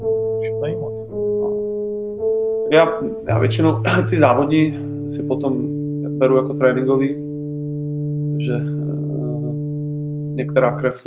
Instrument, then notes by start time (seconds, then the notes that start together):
tuba
0.00 A3
1.11 G#3
2.18 A3
3.27 A2
4.38 D3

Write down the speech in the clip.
To je moc. No. Já, já většinou ty závodní si potom beru jako tréninkový, takže uh, některá krev